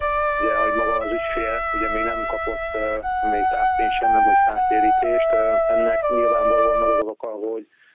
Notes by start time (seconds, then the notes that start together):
0.00 D5
1.00 E5
3.00 F#5
4.01 G5
4.53 F#5
5.03 E5
6.02 D5